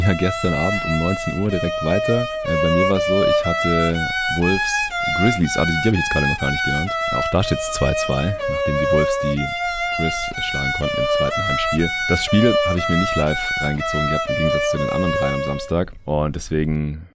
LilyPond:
\new Staff \with { instrumentName = "violin" } { \time 4/4 \tempo 4 = 122 e''2. dis''4~ | dis''4 cis''4 d''4 e''4 | fis''4 gis''4 f''4 fis''4 | gis''4 fis''4 e''4 dis''4~ |
dis''4 cis''2 f''4~ | f''4 fis''4 d''4 e''4 | fis''4 d''4 e''4 fis''4 | e''4 d''4 cis''2 | }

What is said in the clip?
ja gestern Abend um 19 Uhr direkt weiter. Äh, bei mir war es so, ich hatte Wolves Grizzlies, ah, die, die habe ich jetzt gerade noch gar nicht genannt. Auch da steht es 2-2, nachdem die Wolves die Chris schlagen konnten im zweiten Heimspiel. Das Spiel habe ich mir nicht live reingezogen gehabt, im Gegensatz zu den anderen dreien am Samstag. Und deswegen,